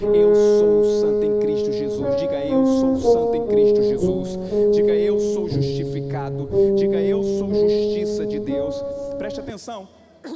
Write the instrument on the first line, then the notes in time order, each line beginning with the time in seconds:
tuba
0.00 G#3
2.01 C#4
2.48 C4
3.03 A#3
3.46 G#3
4.00 F#3
4.50 G#3
5.50 C#3
6.51 G3
7.49 G#3
8.47 C#4